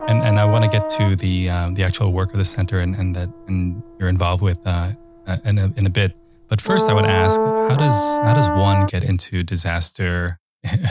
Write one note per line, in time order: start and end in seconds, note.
0.00 1.11 D#4
1.11 6.65 E4
6.65 7.76 A3
7.79 8.89 D4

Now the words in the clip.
And and I want to get to the um, the actual work of the center and and that and you're involved with uh, uh, in a, in a bit. But first, I would ask how does how does one get into disaster